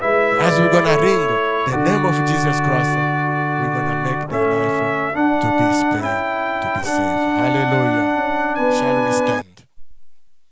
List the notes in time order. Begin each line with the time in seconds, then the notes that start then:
0.00 G#3 E4 B4 E5
0.44 D5
0.82 A3 A4 C#5
1.71 D3 F#4 D5
4.29 A3 C#4 E5
5.13 D4 F#5
5.97 C#4 E4 G5
6.84 D4 F#5
8.15 C#4
8.55 B3 B4 G#5